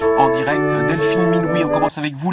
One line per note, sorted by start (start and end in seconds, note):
0.00 0.48 A3
0.00 0.47 E4
0.00 1.68 A4
0.00 0.46 C#5
0.47 0.96 D3
0.47 0.97 F#4
0.47 0.95 D5
0.96 1.43 A3
0.96 1.46 E4
0.96 1.44 C#5
1.43 1.89 B3
1.43 1.89 D4
1.43 1.89 D5
1.69 1.89 G#4